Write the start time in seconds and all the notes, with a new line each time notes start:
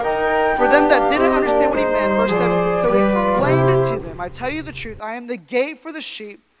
0.00 D#4 A#4 G5
0.57 B3 D4 G4
0.88 F5
1.15 C4 D#5
1.44 A#3 D4 D5
1.72 G#3 D#4 C5
2.01 G3
2.28 F3 G#4 D5
2.87 G3 G4 B4
3.14 F4
3.38 C3 E4 G4 C5